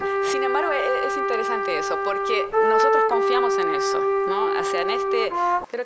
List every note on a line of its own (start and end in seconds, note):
0.00 2.49 G4
2.52 3.10 A4
3.10 5.29 G4
5.30 5.61 F4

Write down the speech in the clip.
sin embargo, e, es interesante eso, porque nosotros confiamos en eso, ¿no? O sea, en este, creo